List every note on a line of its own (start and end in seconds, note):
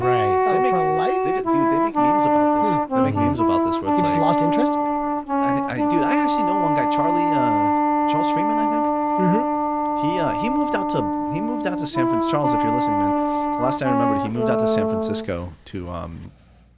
0.00 1.42 F#4
1.42 1.90 E4
1.92 2.87 D4
2.88 3.12 C4
3.12 3.35 D4
3.35 3.82 E4
3.82 5.24 D4
5.24 5.71 C#4
5.72 11.90 D4
11.90 12.37 E4
12.37 13.80 D4
13.80 14.28 C#4
14.31 15.26 A3